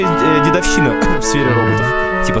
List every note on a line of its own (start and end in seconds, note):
0.00 0.60 A2
0.00 0.59 C#4
0.00 0.58 E4
0.00 0.88 A4
0.58 1.79 A3
0.58 1.19 D4
0.58 0.88 F#4
0.88 1.19 G#4
0.88 1.18 B4
1.21 1.80 E4
1.21 2.39 A4
1.21 1.79 C#5
1.79 2.09 G#3
1.79 2.39 F#4
1.79 2.39 D#5
2.10 2.39 F#3